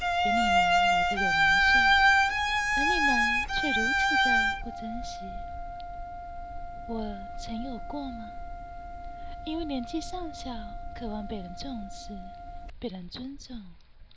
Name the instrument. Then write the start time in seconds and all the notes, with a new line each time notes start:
violin
0.00 F5
1.16 G5
2.30 G#5
3.48 G5
4.60 F5